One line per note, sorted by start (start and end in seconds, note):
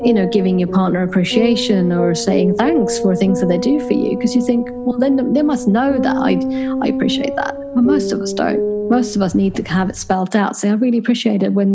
0.00 0.65 A#3
0.66 1.30 F#3
1.30 1.95 B3
1.95 2.26 A#3
2.26 2.59 G#3
2.63 3.25 A#3
3.25 5.86 B3
5.88 7.17 C4
7.17 7.82 C#4
7.83 8.46 G3
8.46 9.11 G#3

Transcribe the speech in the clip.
you know giving your partner appreciation or saying thanks for things that they do for you because you think well then they must know that i i appreciate that. But most of us don't. Most of us need to have it spelled out say i really appreciate it when